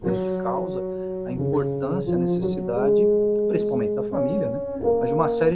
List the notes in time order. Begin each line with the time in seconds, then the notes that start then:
0.03 F#3
1.38 C#3
2.06 F3
2.41 F#3
2.75 G#3
4.11 C#4
4.83 A#3